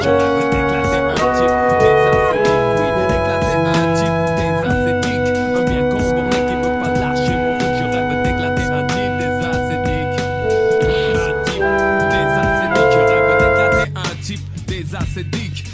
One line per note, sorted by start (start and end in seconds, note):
0.00 1.18 A#3
0.00 1.16 C#4
0.00 1.17 C#5
0.00 1.15 F#5
1.17 1.76 B3
1.17 2.35 F#4
1.17 12.70 B4
1.17 2.32 D#5
1.76 2.31 A3
2.31 2.89 G#3
2.31 4.65 E4
2.31 4.63 G#5
2.93 3.50 F#3
3.50 4.64 E3
4.63 10.41 B3
4.63 11.57 D#4
4.63 11.56 F#5
10.42 11.54 A3
11.54 12.69 G3
11.54 13.84 E4
11.54 12.70 G5
12.70 13.84 A3
12.70 13.84 C5
12.70 13.84 F5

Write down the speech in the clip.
Je rêve d'éclater un type des acédiques, oui. Éclater un type des acédiques. Un bien comborné qui veut pas lâcher mon truc. Je rêve d'éclater un type des acédiques. Un type des acédiques. Je rêve d'éclater un type des acédiques.